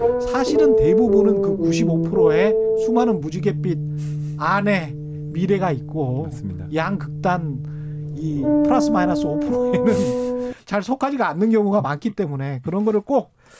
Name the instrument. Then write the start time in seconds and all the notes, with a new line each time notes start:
tuba
0.00 B3
0.53 A3
1.06 G3
1.58 E3
2.13 A3
3.18 D3
8.42 D4
9.47 B3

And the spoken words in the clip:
사실은 대부분은 그 95%의 수많은 무지갯빛 안에 미래가 있고 맞습니다. 양극단 이 플러스 마이너스 5%에는 잘 속하지가 않는 경우가 많기 때문에 그런 거를 꼭